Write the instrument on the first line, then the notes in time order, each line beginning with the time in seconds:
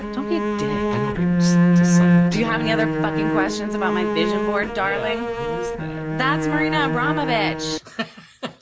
cello
0.00 G#3
1.16 F3
2.33 D#3
3.46 G#3
4.65 A#3
5.77 D#3